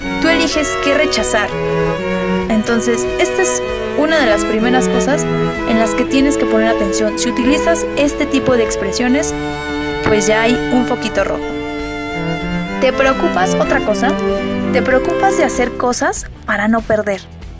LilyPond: <<
  \new Staff \with { instrumentName = "violin" } { \time 4/4 \tempo 4 = 121 fis''4 e''4 dis''4 cis''4~ | cis''4 dis''2.~ | dis''16 e''4 dis''4 e''4.~ e''16~ | e''16 cis''2 b'4.~ b'16~ |
b'16 cis''2 fis''4.~ fis''16~ | fis''2. f''4~ | f''2 e''4 d''8 e''16 f''16 | d''4.~ d''16 c''2~ c''16 | }
  \new Staff \with { instrumentName = "violin" } { \time 4/4 ais'8 b'8 cis''4. b'4. | ais'4 b'2.~ | b'4~ b'16 a'4 gis'4 b'8.~ | b'16 a'2 b'4.~ b'16~ |
b'16 a'2.~ a'8.~ | a'1~ | a'4. b'8 c''8 b'8 a'8 f'8 | g'4. f'8 e'2 | }
  \new Staff \with { instrumentName = "viola" } { \time 4/4 cis'4 fis'2 gis'4 | fis'1~ | fis'16 e'4 fis'4 b4 e'8.~ | e'1~ |
e'2~ e'16 d'4.~ d'16~ | d'1~ | d'2 c'2~ | c'8 a8 b4 g2 | }
  \new Staff \with { instrumentName = "cello" } { \time 4/4 fis8 gis8 ais4 b4 e4 | fis4 b,4~ b,16 b4 a8.~ | a16 gis4 fis4 e4 gis8.~ | gis16 a2 gis4.~ gis16~ |
gis16 a2 d4.~ d16~ | d1~ | d8 e8 f8 g8 a8 g8 f8 d8 | g4 g,4 c2 | }
>>